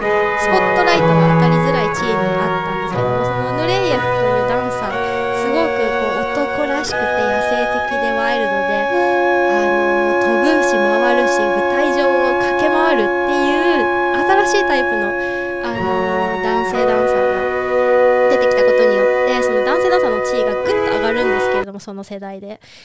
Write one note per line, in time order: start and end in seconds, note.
0.00 0.47 G#3
0.00 1.95 G#4
0.00 1.94 B4
0.00 0.98 D#5
0.47 0.97 F#3
0.99 1.97 E3
0.99 2.94 C#5
1.94 2.94 F#3
1.94 8.84 F#4
1.94 2.92 A#4
2.93 3.92 B2
2.93 4.89 B4
2.93 4.90 D#5
3.95 4.91 B3
4.90 6.87 A#3
4.90 6.86 C#5
4.90 6.87 F#5
6.88 7.86 B3
6.88 7.87 D#5
6.88 15.74 G#5
7.86 15.73 C#4
7.86 16.72 C#5
8.85 15.74 F4
15.74 16.71 F#3
15.74 20.65 F#4
15.74 16.72 A#5
16.71 20.65 B3
16.71 21.64 B4
16.71 20.64 D#5
20.64 21.13 E4
20.64 21.14 G#4
20.64 21.62 B4
21.13 21.62 D#4
21.13 21.64 F#4